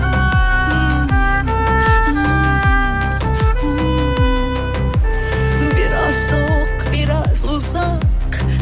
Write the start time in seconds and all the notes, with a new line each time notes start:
0.00 F#4
1.07 G4
1.45 A4
2.14 G4
3.21 A4
3.54 B4
5.03 A4